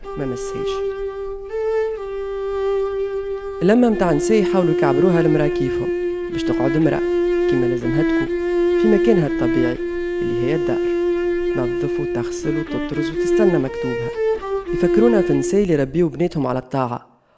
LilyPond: \new Staff \with { instrumentName = "viola" } { \time 4/4 \tempo 4 = 123 g'2. a'4 | g'1 | f'1~ | f'4 e'4 f'2 |
e'4 f'2 e'4 | f'1~ | f'4. e'8 d'8 e'8 f'4 | ais'4 a'8 g'8 f'2 | }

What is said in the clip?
ما مسهيش. لما متاع نساء يحاولوا يكعبروها المرأة كيفهم باش تقعد امرأة كيما لازمها تكون في مكانها الطبيعي اللي هي الدار. تنظف وتغسل وتطرز وتستنى مكتوبها. يفكرونا في النساء اللي ربيوا بناتهم على الطاعة